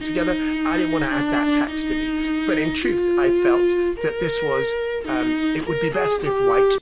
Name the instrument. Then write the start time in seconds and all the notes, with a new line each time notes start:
viola
0.00 D#4
1.10 D4
1.67 D#4
2.83 F4
3.97 A#4
5.04 D#4
5.66 A#4
5.93 G#4
6.25 G4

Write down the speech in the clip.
together. I didn't want to add that tax to me. But in truth, I felt that this was, um, it would be best if white